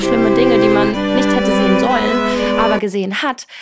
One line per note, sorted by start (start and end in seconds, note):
0.00 0.92 C3
0.00 0.94 E4
0.00 0.93 G4
0.00 0.93 C5
0.92 1.86 G3
0.92 1.40 D4
0.92 2.79 B4
0.92 1.87 D5
1.40 1.87 C4
1.88 2.79 G#3
1.88 2.79 B3
1.88 2.36 E5
2.37 2.79 D5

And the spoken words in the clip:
schlimme Dinge, die man nicht hätte sehen sollen, ja. aber gesehen hat.